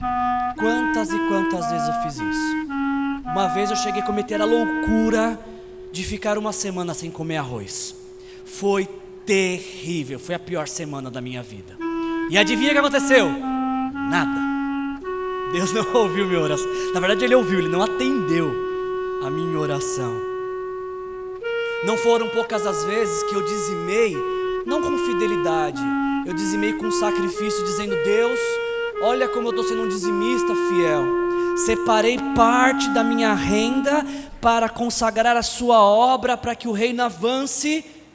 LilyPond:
\new Staff \with { instrumentName = "clarinet" } { \time 4/4 \tempo 4 = 56 b8 dis'8 e'8 ais8 dis'8 cis'8 b4 | dis'4 fis'2.~ | fis'2. e'8 dis'8 | cis'8 c'8 cis'4 fis'2~ |
fis'1 | ais'4 gis'4. fis'8 f'4 | cis'8 dis'8 f'8 gis'8 ais'4 gis'8 fis'8 | f'2 cis'2 | }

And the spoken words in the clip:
Quantas e quantas vezes eu fiz isso? Uma vez eu cheguei a cometer a loucura de ficar uma semana sem comer arroz. Foi terrível, foi a pior semana da minha vida. E adivinha o que aconteceu? Nada. Deus não ouviu minha oração. Na verdade, Ele ouviu, Ele não atendeu a minha oração. Não foram poucas as vezes que eu dizimei, não com fidelidade, eu dizimei com sacrifício, dizendo: Deus, olha como eu estou sendo um dizimista fiel. Separei parte da minha renda para consagrar a sua obra, para que o reino avance.